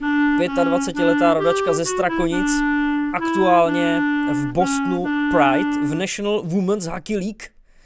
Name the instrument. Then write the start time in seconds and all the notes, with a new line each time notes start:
clarinet
0.00 D4
0.44 C#4
0.93 D4
1.36 G4
1.82 F#4
2.05 E4
2.29 D4
3.17 E4
3.63 D4
4.55 C#4
5.00 D4